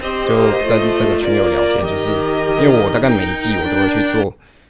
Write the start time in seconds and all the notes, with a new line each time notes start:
0.00 C4 G4 C5 D#5
0.29 A#3
0.61 A3 F4
1.20 A#3 A#4 D5
1.79 D#3 G4 D#5
3.02 D#4 G5
3.64 D4